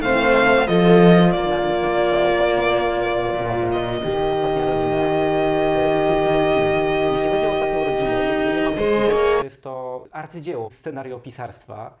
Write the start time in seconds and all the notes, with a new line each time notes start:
0.00 A3 C4 C5 F5
0.66 F3 F4 A4 D#5
1.32 A#3 A#4 D5
3.33 A#2
3.71 D#5
4.03 D#3 G4
8.04 D#4
8.77 G#3 G#4 C5
9.10 A#3 C#5